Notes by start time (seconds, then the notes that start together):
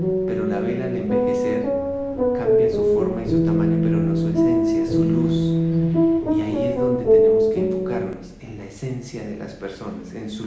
0.00 F#3
1.09 B3
1.63 C#4
2.18 B3
2.44 A3
2.72 G#3
2.98 F#3
3.28 E3
4.34 E4
4.90 E3
5.94 E4
6.25 D#4
6.53 C#4
6.76 B3
7.05 A3
7.54 F#3